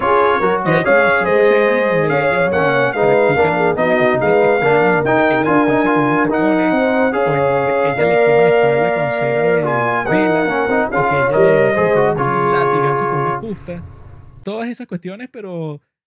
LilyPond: <<
  \new Staff \with { instrumentName = "trumpet" } { \time 4/4 \tempo 4 = 143 cis''4. dis''8 f''4 dis''4~ | dis''4 f''4 fis''4 f''4~ | f''4 dis''4 f''2 | g''4 gis''2 fis''4~ |
fis''4 f''2.~ | f''2. gis''4 | fis''2 f''4 dis''4~ | dis''4 cis''2. | }
  \new Staff \with { instrumentName = "horn" } { \time 4/4 gis'4 ais'8 c''8 cis''4 c''4~ | c''4 cis''2 b'4 | ais'8 gis'8 fis'4 b'4 ais'4~ | ais'1 |
c''4 cis''2 d''4~ | d''1 | ais'2 gis'8 cis''4. | c''4 gis'2. | }
  \new Staff \with { instrumentName = "trombone" } { \time 4/4 f'4 fis'4 gis'2~ | gis'2 cis'4 dis'4 | d'4 dis'2 d'4 | dis'4 f'8 dis'8 f'4 dis'4~ |
dis'4 gis'2 ais'4~ | ais'2. f'4 | dis'4 cis'8 dis'8 f'4 ais'4 | gis'8 fis'8 f'2. | }
  \new Staff \with { instrumentName = "tuba" } { \time 4/4 cis'4 fis4 cis'4 gis4~ | gis4 cis'4 ais4 gis4 | ais4 b4 gis4 ais4 | dis'4 d'2 dis'4 |
c'4 cis'2 ais4~ | ais1 | dis'4 ais8 c'8 cis'4 g4 | gis4 cis2. | }
>>